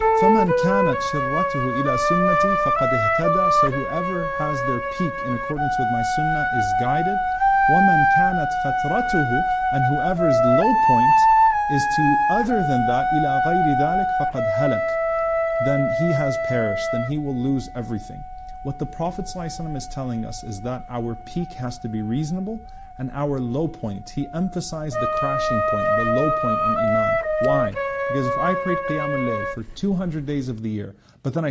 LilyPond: \new Staff \with { instrumentName = "flute" } { \time 4/4 \tempo 4 = 65 a'8 b'8 cis''4 d''4 e''8 d''8 | cis''2 fis''2 | g''4 fis''2 e''8 a''8~ | a''8 gis''4 fis''2 e''8~ |
e''2~ e''8 fis''4.~ | fis''1~ | fis''2. dis''4~ | dis''4 e''8 dis''8 cis''2 | }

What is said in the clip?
فَمَنْ كَانَتْ شِرَّتُهُ إِلَى سُنَّتِي فَقَدْ اهْتَدَى So whoever has their peak in accordance with my sunnah is guided. وَمَنْ كَانَتْ فَتْرَتُهُ And whoever's low point is to other than that, إِلَى غَيْرِ ذَلِكَ فَقَدْ هَلَكَ Then he has perished, then he will lose everything. What the Prophet ﷺ is telling us is that our peak has to be reasonable and our low point. He emphasized the crashing point, the low point in Iman. Why? Because if I prayed Qiyam al-Layl for 200 days of the year, but then I